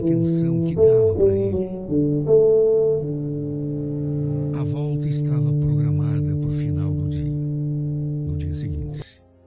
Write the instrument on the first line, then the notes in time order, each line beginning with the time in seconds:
tuba
0.00 E3
0.76 A3
1.17 G3
1.51 F#3
1.88 D3
2.26 A3
3.00 D3